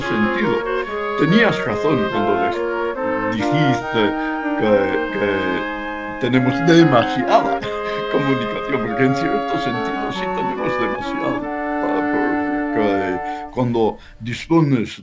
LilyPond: <<
  \new Staff \with { instrumentName = "flute" } { \time 4/4 \tempo 4 = 142 cis''2. dis''4~ | dis''4 f''4 cis''4 c''4 | f''4 g''2. | gis''2. f''4 |
fis''4 f''4 dis''2~ | dis''4 f''2 fis''4 | a''4 gis''2 fis''4~ | fis''2 f''4 fis''4 | }
  \new Staff \with { instrumentName = "oboe" } { \time 4/4 gis'4 ais'8 c''8 cis''2 | c''2 ais'4 a'4 | ais'2. c''4~ | c''2. gis'4~ |
gis'4. ais'8 c''2~ | c''4 cis''2.~ | cis''4 d''4 cis''4 a'4~ | a'1 | }
  \new Staff \with { instrumentName = "clarinet" } { \time 4/4 f'4. fis'8 gis'4 ais'4 | gis'8 g'8 f'2 dis'4 | f'4 dis'2.~ | dis'2. cis'4 |
dis'4 f'8 g'8 gis'2~ | gis'2. cis'4 | fis'2 e'4 d'4~ | d'1 | }
  \new Staff \with { instrumentName = "bassoon" } { \time 4/4 cis'8 c'8 ais4 gis4 fis4 | gis4 a4 ais4 c'4 | d'4 dis'4. d'8 c'8 ais8 | gis2. cis'4 |
c'4 cis'4 gis2~ | gis4 cis'2 a8 gis8 | fis4 b4 cis'8 d'4.~ | d'1 | }
>>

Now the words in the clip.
sentido tenías razón cuando dijiste que tenemos demasiada comunicación, porque en cierto sentido sí tenemos demasiado, porque cuando dispones